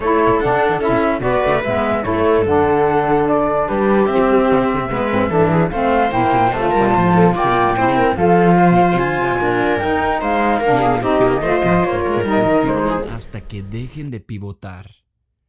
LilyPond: <<
  \new Staff \with { instrumentName = "flute" } { \time 4/4 \tempo 4 = 147 cis''4 fis''4 e''4 d''4 | e''4 cis''4 fis''2 | d''4 b'4 e''2~ | e''2 f''4 g''4 |
a''2 g''2 | f''2 gis''2 | g''4 f''2 dis''4~ | dis''4 cis''4 dis''4 c''4 | }
  \new Staff \with { instrumentName = "viola" } { \time 4/4 a'2. b'4~ | b'4 a'2.~ | a'4 g'2. | b'4 a'8 gis'8 c''2~ |
c''8 ais'8 c''8 a'8 d''4 c''8 ais'8 | a'4 c''2 ais'4~ | ais'4 c''4 ais'8 gis'8 g'4 | c''4. ais'2 gis'8 | }
  \new Staff \with { instrumentName = "saxophone" } { \time 4/4 e'4 d'4 e'4 fis'4 | b4 e'4 d'2~ | d'2 c'2 | b8 c'8 d'4 c'4 e'4 |
f'2. e'4 | f'1 | dis'2 d'4 dis'4 | f'2 dis'2 | }
  \new Staff \with { instrumentName = "cello" } { \time 4/4 a4 d'4 cis'4 b8 a8 | gis4 a4 d2~ | d4 g4 c'2 | gis4 e4 a4 ais4 |
a8 g8 f4 ais4 c'4 | f2 f'4 d'4 | dis'4 gis4 ais4 c'8 ais8 | a8 f8 ais8 gis8 g8 dis8 gis4 | }
>>